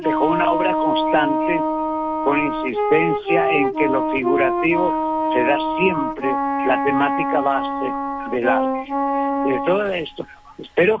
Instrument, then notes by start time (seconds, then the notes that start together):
saxophone
0.00 D#4
2.71 G#4
3.23 G4
3.71 D#4
4.20 F4
4.67 D#4
6.16 C#4
8.39 C4
8.85 C#4